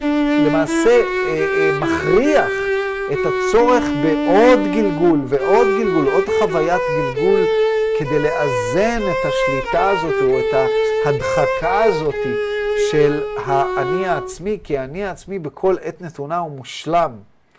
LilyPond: \new Staff \with { instrumentName = "violin" } { \time 4/4 \tempo 4 = 134 d'4. e'8 fis'4 g'4 | e'8 fis'8 g'2 fis'4 | d'1 | g'4 fis'8 g'8 a'8 fis'8 b'4 |
a'2 b'2 | c''4. ais'16 a'16 ais'8 g'8 a'4~ | a'4 c''4 ais'4 gis'4~ | gis'2 fis'2 | }